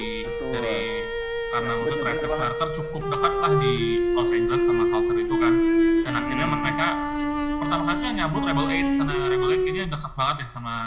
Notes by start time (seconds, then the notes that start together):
0.00 A#4
3.01 G4
3.77 F4
5.29 E4
6.07 D4
8.32 C#4
9.09 F#4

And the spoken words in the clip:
Betul. dari karena Ya, maksudnya Travis. Barker cukup dekat lah di Los Angeles sama culture itu kan dan akhirnya Hmm. mereka pertama kali tuh yang nyambut Rebel 8 karena Rebel 8 kayaknya dekat banget ya sama